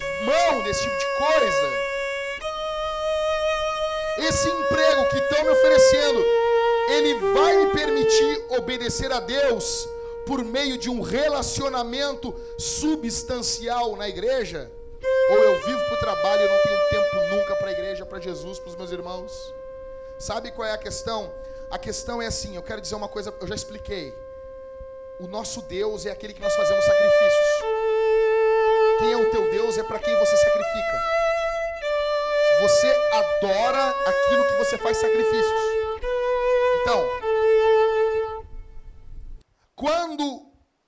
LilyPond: \new Staff \with { instrumentName = "violin" } { \time 4/4 \tempo 4 = 50 cis''2 dis''4. cis''8~ | cis''8 c''8 ais'4 g'8 a'8 ais'4~ | ais'1~ | ais'8 c''8 d''2 c''4~ |
c''1~ | c''2 d''4 a'4~ | a'4 d''8 e''4 d''4. | cis''4 a'4 b'4 a'4 | }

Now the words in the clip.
mão desse tipo de coisa? Esse emprego que estão me oferecendo, ele vai me permitir obedecer a Deus por meio de um relacionamento substancial na igreja? Ou eu vivo para o trabalho e eu não tenho tempo nunca para a igreja, para Jesus, para os meus irmãos? Sabe qual é a questão? A questão é assim, eu quero dizer uma coisa, eu já expliquei. O nosso Deus é aquele que nós fazemos sacrifícios. Quem é o teu Deus é para quem você sacrifica. Você adora aquilo que você faz sacrifícios. Então, quando